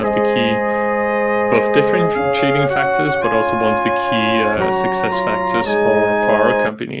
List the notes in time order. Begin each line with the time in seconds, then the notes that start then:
0.00 G#3 G#4 C5 D#5
2.14 C#4 C#5 F5
2.69 F#4 F#5
3.21 F4 G#5
4.57 F#3 F#4 A#5
5.10 F4
5.64 G#3 D#4 G#5
6.19 C5